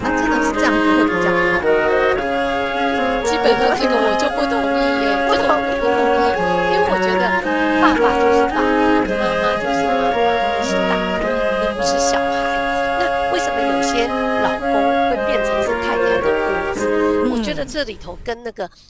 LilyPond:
<<
  \new Staff \with { instrumentName = "flute" } { \time 4/4 \tempo 4 = 111 gis'8 ais'8 c''4 cis''4 dis''4 | f''2 fis''4 gis''4 | f''2~ f''8. fis''4 gis''16~ | gis''8. ais''4 gis''4 fis''4 gis''16~ |
gis''8. dis''4 f''2 dis''16~ | dis''4.~ dis''16 f''2~ f''16~ | f''2 gis''4 f''4 | dis''4 cis''2 c''4 | }
  \new Staff \with { instrumentName = "clarinet" } { \time 4/4 dis'4 gis'2 ais'8 c''8 | cis''2. dis''4 | cis''1~ | cis''4.~ cis''16 c''4 ais'4 gis'16~ |
gis'8. c''4 cis''2~ cis''16~ | cis''8. c''4 cis''2~ cis''16~ | cis''2 dis''4 cis''4 | c''4 ais'8 c''8 ais'4 gis'4 | }
  \new Staff \with { instrumentName = "cello" } { \time 4/4 c'8 cis'8 dis'4 f'4 fis'4 | gis'2 ais'4 gis'4~ | gis'2~ gis'8. cis'4 gis'16~ | gis'8. fis'8 f'8 dis'4 cis'4 dis'16~ |
dis'8. gis'2 ais'4~ ais'16~ | ais'8. gis'2.~ gis'16~ | gis'1~ | gis'8 g'8 f'4 g'4 dis'4 | }
  \new Staff \with { instrumentName = "bassoon" } { \time 4/4 gis2 f4 dis4 | cis4 cis'8 c'8 ais4 c'4 | cis'2~ cis'8. ais4 f16~ | f8. fis4 gis4 ais4 c'16~ |
c'8. gis4 cis'8 c'8 ais8 gis8 fis16~ | fis8. gis4 cis2~ cis16~ | cis4 cis'4 c'4 cis'4 | gis4 ais4 dis4 gis4 | }
>>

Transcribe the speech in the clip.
那真的是这样子会比较好吗？嗯，基本上这个我就不同意耶， 这个我就不同意，因为我觉得。爸爸就是爸爸，妈妈就是妈妈。你是大人，你不是小孩。那为什么有些老公会变成是太太的儿子？我觉得这里头跟那个